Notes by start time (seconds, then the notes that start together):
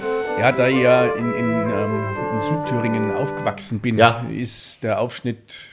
0.00 A3 C4 A4 F#5
0.25 B3 D4
0.47 C4 E4 G4 E5
0.69 B3 F4 A4 D5
0.98 A3
1.19 G#3 E4 B4 E5
1.41 E3
1.65 A3 C5
1.88 G3 A4
2.05 G4
2.13 F#3 D4 A4
2.38 D3
2.63 G3 G4 B4